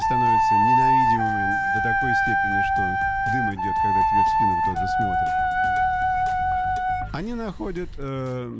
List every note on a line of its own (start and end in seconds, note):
0.00 1.17 A5
1.17 3.52 G5
3.56 4.73 A5
4.73 7.08 F#5